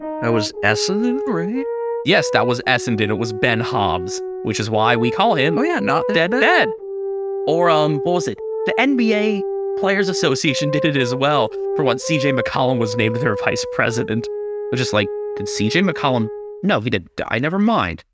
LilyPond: \new Staff \with { instrumentName = "horn" } { \time 4/4 \tempo 4 = 115 dis'4 gis'2 ais'4 | b'4 fis'2.~ | fis'4 a'4 gis'4 b'4 | a'4 g'2. |
a'4 g'2. | c''4 b'8 a'8 g'4 c''4 | b'2~ b'8 a'8 gis'4~ | gis'1 | }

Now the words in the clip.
That was Essendon, right? Yes, that was Essendon. It was Ben Hobbs, which is why we call him. Oh yeah, not dead, dead. dead. Or um, what was it? The NBA Players Association did it as well for when CJ McCollum was named their vice president. Which is like, did CJ McCollum? No, he didn't die. Never mind.